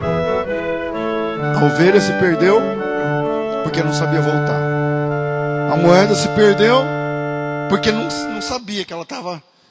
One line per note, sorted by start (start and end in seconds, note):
0.00 0.25 E3
0.00 0.47 B3
0.00 0.22 G#4
0.00 0.47 E5
0.23 0.48 F#3
0.23 0.44 A4
0.44 0.93 G#3
0.44 1.37 E4
0.44 0.90 B4
0.44 0.93 B4
0.91 1.36 A3
0.91 1.83 A4
0.91 1.39 C#5
1.36 1.82 D3
1.36 2.29 D4
1.36 1.85 F#5
1.83 2.30 G3
1.83 2.30 B4
1.83 2.29 G5
2.29 2.53 A3
2.29 2.76 C#4
2.29 8.52 A4
2.29 2.75 E5
2.54 2.75 G3
2.75 2.98 F#3
2.75 3.47 D4
2.75 3.24 F#5
3.01 3.22 D3
3.22 3.69 A3
3.22 3.70 E5
3.49 3.66 C#4
3.66 8.08 D3
3.66 8.50 D4
3.66 5.08 F#5
5.08 8.52 F5
8.10 8.52 D4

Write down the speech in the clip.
A ovelha se perdeu porque não sabia voltar. A moeda se perdeu porque não, não sabia que ela estava